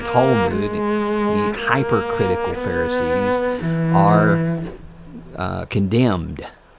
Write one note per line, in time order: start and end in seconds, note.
0.00 0.51 A#3
0.51 1.54 G#3
1.55 2.54 A#3
2.54 3.58 B3
3.61 4.65 E3